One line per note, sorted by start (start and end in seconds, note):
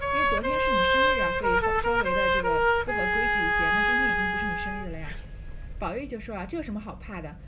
0.00 0.41 C#5
0.42 1.42 C5
1.42 1.61 A#4
1.61 1.82 A4
1.83 2.03 A#4
2.04 2.43 C5
2.43 2.83 A#4
2.87 4.90 G#4